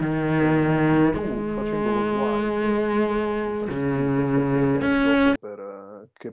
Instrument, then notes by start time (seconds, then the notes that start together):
cello
0.00 D#3
1.13 G#3
3.69 C#3
4.81 C#4